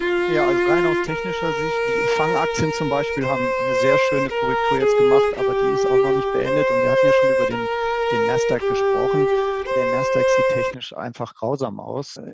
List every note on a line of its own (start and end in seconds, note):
0.00 1.06 F4
1.06 3.20 A#4
3.21 4.28 C5
4.29 4.80 A#4
4.80 5.34 G#4
5.37 6.44 G4
6.44 7.50 C5
7.50 8.57 A#4
8.60 9.65 G4
9.65 10.72 C5